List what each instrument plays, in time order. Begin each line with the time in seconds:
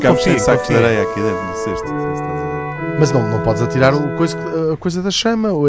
0.00 tuba G#3, trombone B3, horn B4, trumpet E5
0.46 trumpet D5
0.90 tuba A3, trombone E4, horn A4, trumpet C#5
1.82 tuba D3, trombone F#4, trumpet B4
2.76 tuba E3, trombone E4, horn G#4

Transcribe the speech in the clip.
Ficamos sem confia, sacos de confia. areia aqui dentro do cesto. Não sei se estás a... Mas não, não podes atirar o coisa, a coisa da chama. Ou